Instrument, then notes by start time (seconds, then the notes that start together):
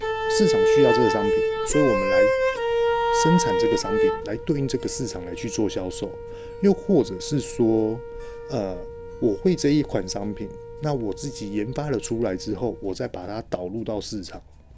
violin
0.00 A4
1.72 C5
2.55 A#4
3.81 A4
4.21 A#4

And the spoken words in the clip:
市场需要这个商品，所以我们来。生产这个商品来对应这个市场来去做销售，又或者是说，呃，我会这一款商品，那我自己研发了出来之后，我再把它导入到市场，